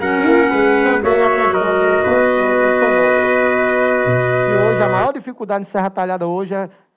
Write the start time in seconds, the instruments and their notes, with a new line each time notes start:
0.00 tuba F#3, clarinet C#4, trumpet A#4 F#5
0.25 tuba A#3
0.50 tuba G#3, trumpet B4
1.01 tuba A#3, clarinet F#4, trumpet C#5 E5
1.51 tuba F#3, trumpet A#4 D#5
2.03 tuba B3, trumpet B4
4.05 tuba B2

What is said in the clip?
E também a questão de uma, um, um tomógrafo. Que hoje a maior dificuldade em Serra Talhada hoje é